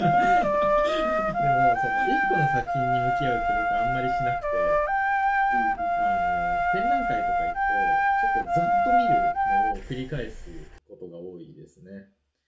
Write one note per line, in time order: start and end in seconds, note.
0.00 0.43 F5
0.43 0.87 D5
0.87 1.32 D#5
1.33 1.74 F5
1.74 2.63 G5
2.66 4.42 F5
4.42 4.86 D5
4.86 5.75 G5
5.77 7.54 F5
7.54 8.43 G5
8.45 9.33 F5
9.33 9.77 G5